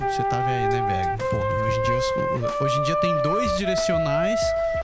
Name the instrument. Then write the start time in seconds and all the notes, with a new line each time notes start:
flute
0.00 G4
1.19 C5
2.41 D5
3.62 E5